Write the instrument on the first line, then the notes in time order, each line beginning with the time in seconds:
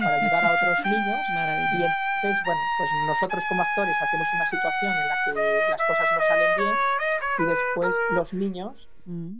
trumpet
0.00 F5
0.83 G5
2.44 A#5
3.29 G#5
4.51 F#5
5.35 D#5
5.78 E5
6.18 D#5
6.58 C#5
6.99 D#5
7.20 C#5
7.38 B4
7.82 A#4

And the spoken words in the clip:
para ayudar a otros niños. Maravilla. Y entonces, bueno, pues nosotros como actores hacemos una situación en la que las cosas no salen bien y después los niños mm.